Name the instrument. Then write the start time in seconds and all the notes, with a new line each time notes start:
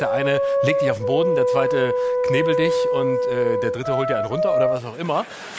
horn
0.00 C#5
1.00 B4
3.82 E5
4.30 D#5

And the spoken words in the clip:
Der eine legt dich auf den Boden, der zweite knebelt dich und äh, der dritte holt dir einen runter oder was auch immer.